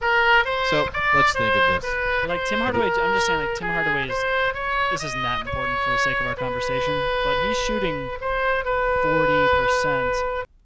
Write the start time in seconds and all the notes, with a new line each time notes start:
0.01 A#4
0.44 C5
0.93 D5
1.34 C5
1.82 B4
2.28 C5
2.72 A#4
3.61 G#4
4.08 C5
4.53 C#5
4.99 D#5
5.45 C#5
6.37 B4
8.20 C5
8.64 B4